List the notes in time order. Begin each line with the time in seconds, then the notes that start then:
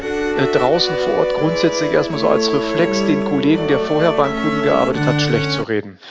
0.00 D4 F#4 A4 F#5
0.36 E5
0.69 B3 B4 D5
1.39 G#3 E4
2.10 A3 A4 C#5
2.84 G3
3.53 F#3 A3 D5
4.22 A3 C#4 E5
4.92 D3 D4 F#5
5.30 C#4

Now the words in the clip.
äh, draußen vor Ort grundsätzlich erstmal so als Reflex den Kollegen, der vorher beim Kunden gearbeitet hat, schlecht zu reden.